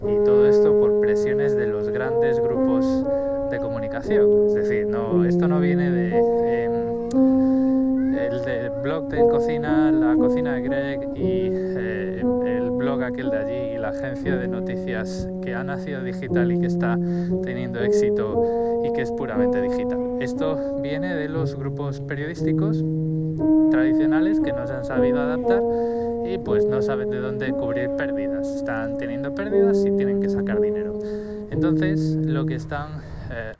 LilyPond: \new Staff \with { instrumentName = "tuba" } { \time 4/4 \tempo 4 = 59 gis2 ais8 c'8 cis'4 | gis4 f4 ais4 c'4 | cis'4 ais8 dis'8 b8 cis'8 fis4 | b4 cis'4 fis2 |
f4 fis8 gis8 ais4 b4 | cis'4 cis4 dis4 dis'4 | cis'8 b8 ais4 gis4 cis'4~ | cis'4 g4 gis4 dis4 | }